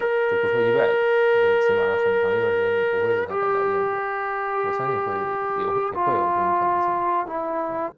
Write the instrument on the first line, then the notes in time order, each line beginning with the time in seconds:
trombone
0.00 A#4
3.29 G4
5.94 F4
7.26 E4